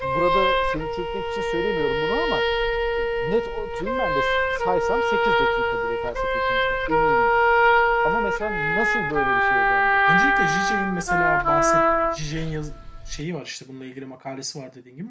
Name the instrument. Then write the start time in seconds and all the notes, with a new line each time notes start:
oboe
0.00 C5
0.79 A#4
3.85 C5
4.59 A#4
6.14 C5
6.89 A#4
8.39 G#4
9.13 G4
11.06 F4
11.43 E4